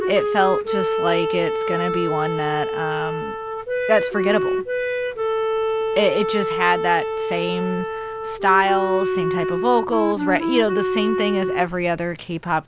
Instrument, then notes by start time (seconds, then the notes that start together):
clarinet
0.00 F#4
0.13 G#4
0.64 A4
3.66 B4
4.12 F#4
4.65 B4
5.15 A4
8.39 G4
8.64 F#4
9.88 E4
10.15 D4
10.38 E4
10.65 F#4